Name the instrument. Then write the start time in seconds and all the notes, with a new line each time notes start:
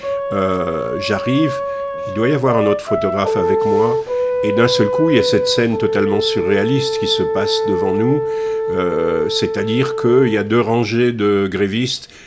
horn
0.00 C#5
2.45 D5
2.86 E5
3.24 A4
4.07 B4
5.69 A4